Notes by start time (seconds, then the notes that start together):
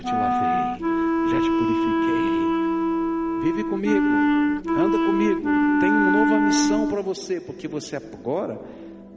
0.00 B3
0.79 E4
3.83 D4
4.64 E4
5.41 D4